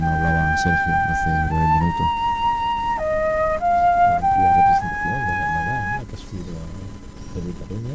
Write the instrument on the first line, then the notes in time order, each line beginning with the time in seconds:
flute
0.00 G5
1.50 A5
1.80 A#5
2.98 D#5
3.59 F5
4.21 G5
4.79 G#5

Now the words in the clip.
nos hablaba Sergio hace breves minutos. Una amplia representación de la hermandad, la que ha subido a Peña.